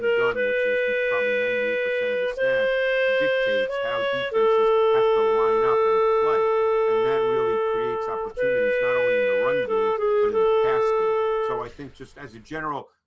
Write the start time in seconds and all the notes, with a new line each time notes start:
0.00 A#4
0.34 B4
2.36 C5
3.68 C#5
4.31 A4
8.36 B4
9.67 A4
9.98 G#4
10.31 A4